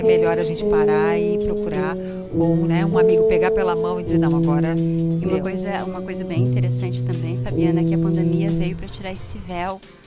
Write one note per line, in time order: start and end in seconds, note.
0.00 0.58 A3
0.59 1.72 G#3
1.72 2.30 F#3
2.33 2.91 E3
2.91 4.06 A3
4.06 5.21 E3
5.24 6.35 F#3
6.35 7.51 B2
7.53 8.69 E3